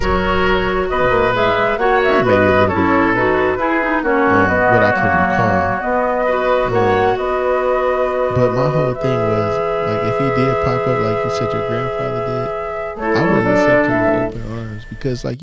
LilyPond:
<<
  \new Staff \with { instrumentName = "flute" } { \time 4/4 \tempo 4 = 134 cis''2 dis''4 e''4 | fis''8 e''8 dis''4 cis''4 b'4~ | b'4 cis''4 dis''4 cis''4~ | cis''4 dis''2 fis''4 |
dis''1 | e''1~ | e''1~ | e''4 cis''4 d''4 e''4 | }
  \new Staff \with { instrumentName = "oboe" } { \time 4/4 ais'2 b'2 | cis''4 b'4 a'2 | gis'4 fis'2.~ | fis'2 b'4 cis''4 |
b'1~ | b'1~ | b'1~ | b'4 a'2. | }
  \new Staff \with { instrumentName = "clarinet" } { \time 4/4 fis'2. gis'4 | fis'2 e'4 fis'4 | e'8 dis'8 cis'4 b4 ais4~ | ais4 b4 fis'2~ |
fis'1 | gis'1~ | gis'1~ | gis'4 e'4 d'2 | }
  \new Staff \with { instrumentName = "bassoon" } { \time 4/4 fis2 b8 ais8 gis4 | ais4 b4 cis'4 dis'4 | e'4 ais4 b4 fis4~ | fis4 b2 ais4 |
b1 | e1~ | e1~ | e4 a8 g8 fis8 d8 a,4 | }
>>